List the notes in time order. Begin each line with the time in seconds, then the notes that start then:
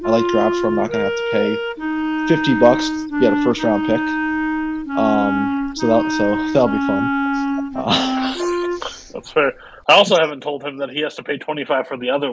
0.00 F4
0.88 A#4
1.77 D#4
3.08 D4
3.56 D#4
4.85 C#4
5.76 D#4
6.61 C#4
7.71 C4
7.83 A#3
7.92 C4
8.34 F4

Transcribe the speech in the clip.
I like drafts where I'm not gonna have to pay fifty bucks to get a first round pick. Um, so that so that'll be fun. Uh, That's fair. I also haven't told him that he has to pay twenty five for the other